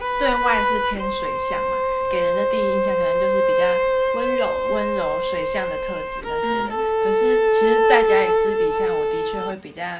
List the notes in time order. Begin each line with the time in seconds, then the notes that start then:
0.00 B4
0.98 C5
6.23 A#4
6.69 A4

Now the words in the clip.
对外是偏水象嘛，给人的第一印象可能就是比较温柔、温柔水象的特质那些的。可是其实在家里私底下，我的确会比较